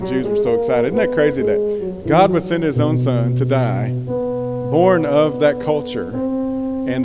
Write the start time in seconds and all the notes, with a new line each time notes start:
0.00 F#3
0.23 G#3
0.45 A#3
0.92 B3
1.37 G#3
1.80 F#3
2.05 E3
2.27 F#3
2.75 B2
4.07 B3
6.12 C4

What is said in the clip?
Jews were so excited. Isn't that crazy that God would send his own son to die, born of that culture, and